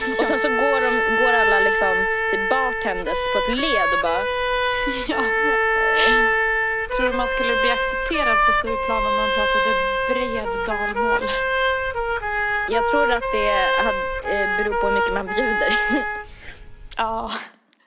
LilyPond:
\new Staff \with { instrumentName = "oboe" } { \time 4/4 \tempo 4 = 118 a'1~ | a'2 b'4 cis''4 | b'2 a'2~ | a'4. b'8 c''2 |
d''4 c''2.~ | c''8 ais'8 gis'8 ais'8 c''4. ais'8 | gis'4 ais'4 c''2 | gis'4 ais'4 gis'2 | }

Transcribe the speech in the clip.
Och sen så går, de, går alla liksom typ bartenders på ett led och bara Ja. Tror du man skulle bli accepterad på Stureplan om man pratade bred dalmål? Jag tror att det eh, beror på hur mycket man bjuder. Ja.